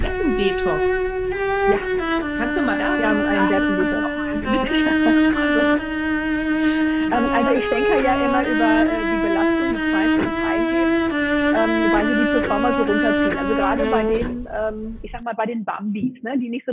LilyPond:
\new Staff \with { instrumentName = "cello" } { \time 4/4 \tempo 4 = 135 fis'2. g'4 | fis'8 e'8 d'2.~ | d'2 c'8 dis'4. | d'4 dis'2. |
cis'4 gis'4 cis'4 dis'4 | e'2 dis'4 e'4~ | e'4 d'4 e'4 d'4 | cis'4 d'4 cis'4 a4 | }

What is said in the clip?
Deppen-Detox. Ja. Kannst du mal dazu Wir haben einen sagen? Das ich auch mal ganz witzig. also. Ähm, also ich denke ja immer über äh, die Belastung, die Pfeifen uns reingeben, ähm, weil sie die Performer so runterziehen. Also gerade bei den, ähm, ich sag mal, bei den Bambis, ne, die nicht so